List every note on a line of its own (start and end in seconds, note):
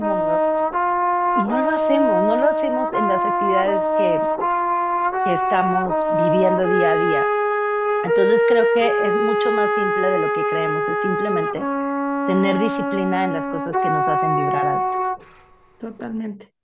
0.00 0.73 D#4
0.73 1.46 F4
1.50 2.92 D#4
2.92 3.65 F4
3.65 4.38 D#4
4.40 5.12 F4
5.12 5.85 F#4
5.88 6.62 D#4
6.62 8.06 G#4
8.06 8.79 A#4
8.80 11.54 G#4
11.55 13.73 C#4
13.73 15.19 F#4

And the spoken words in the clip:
mundo. Y no lo hacemos, no lo hacemos en las actividades que, que estamos viviendo día a día. Entonces creo que es mucho más simple de lo que creemos, es simplemente tener disciplina en las cosas que nos hacen vibrar alto. Totalmente.